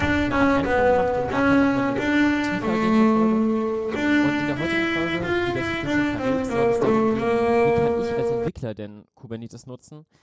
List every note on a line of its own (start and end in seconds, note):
0.00 0.31 D4
0.31 0.63 C#4
0.65 1.30 B3
1.31 1.96 C#4
1.97 2.61 D4
2.61 3.92 A3
3.95 4.57 D4
4.57 5.22 E4
5.22 5.55 F4
5.55 5.85 E4
5.85 6.18 D4
6.18 6.49 C4
6.49 6.81 A#3
6.85 7.17 A3
7.17 8.48 A#3